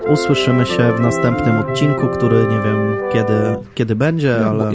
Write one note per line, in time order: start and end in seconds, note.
0.00 0.32 A3
0.00 2.96 C4
0.00 0.33 F4
0.00 0.33 F5
0.32 0.65 G3
0.32 0.67 G4
0.32 0.66 E5
0.67 1.00 F3
0.67 0.99 A4
0.67 0.99 D5
0.99 1.30 E3
0.99 1.32 G4
0.99 1.31 E5
1.30 1.63 D3
1.30 1.64 F4
1.30 1.63 F5
1.64 1.96 C3
1.64 3.27 G4
1.64 1.98 E5
1.96 2.27 F3
1.96 3.61 D5
2.27 3.58 G3
2.97 3.62 B3
3.29 3.61 F4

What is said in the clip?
Usłyszymy się w następnym odcinku, który nie wiem kiedy, kiedy będzie, jak, ale...